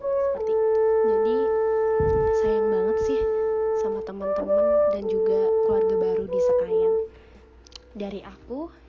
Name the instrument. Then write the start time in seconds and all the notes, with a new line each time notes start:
horn
0.00 C#5
0.37 A4
4.20 D5
4.40 D4 D5
5.01 A4
6.27 B4
6.67 A4